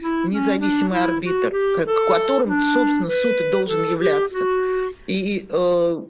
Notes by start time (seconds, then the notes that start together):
0.00 E4
0.30 C#4
0.58 D4
0.90 E4
1.23 F#4
1.50 G4
1.84 A4
2.45 D4
3.06 B4
3.66 A4
3.99 G4
4.30 F#4